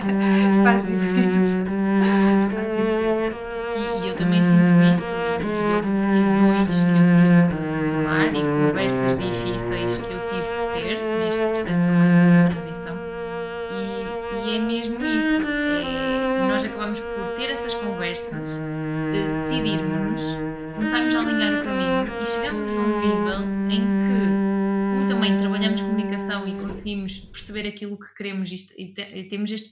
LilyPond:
\new Staff \with { instrumentName = "cello" } { \time 4/4 \tempo 4 = 72 g4 fis4 g4 a4 | ais4 f4 ais8 gis8 g4 | f4 dis4 d8 c8 ais,4 | ais4 a4 f4 ais4~ |
ais2 dis'8 d'8 c'4 | ais2 dis2~ | dis4 dis'8 d'8 c'8 ais8 gis4 | g1 | }